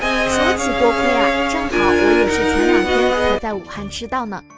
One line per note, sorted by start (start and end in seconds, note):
0.00 0.56 C4
0.00 1.71 G#4
0.00 0.57 D#5
0.00 0.28 G#5
0.31 0.58 F#5
0.56 1.69 C#4
0.56 1.71 C#5
0.56 1.71 F5
1.71 2.27 D4
1.71 2.27 F4
1.71 2.84 A#4
1.71 2.26 G#5
2.26 2.55 D#4
2.26 2.82 D#4
2.26 3.39 F#5
2.57 2.85 F4
2.82 3.39 B3
2.82 3.12 F#4
2.82 3.39 D#5
3.12 3.39 G#4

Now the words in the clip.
说起锅盔啊，正好我也是前两天才在武汉吃到呢。